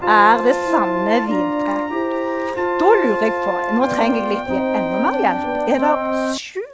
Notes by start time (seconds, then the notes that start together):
0.00 F4 C5 A5
0.64 E4
1.25 D4 D5 A#5
1.89 E4 G4 C5
2.54 F4 A5
3.81 B3 D5 G5
4.45 C4 D#4 C5
5.10 D4 D5
5.44 B3
5.74 C4 D#5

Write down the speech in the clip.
er det sanne vintre'. Da lurer jeg på Nå trenger jeg litt enda mer hjelp. Er det sju